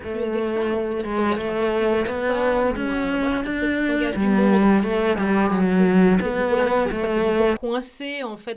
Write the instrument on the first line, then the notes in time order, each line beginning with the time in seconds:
cello
0.03 A3
1.03 G#3
1.37 A3
2.06 B3
2.76 C#4
3.44 D4
4.15 G3
4.83 A3
5.18 G3
5.50 F#3
6.20 B3
6.91 A3